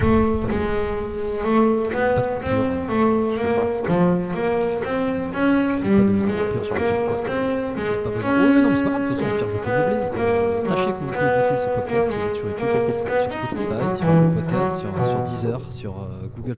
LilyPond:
\new Staff \with { instrumentName = "double bass" } { \time 4/4 \tempo 4 = 124 a4 gis2 a4 | b4 c'4 a4 ais4 | f4 ais4 c'4 cis'4 | g4 gis4 ais4 c'4 |
gis4 cis'2 gis4 | b4 ais4 fis4 b4~ | b8 ais8 gis4 ais4 b8 dis'8 | gis8 fis8 e4 fis4 b,4 | }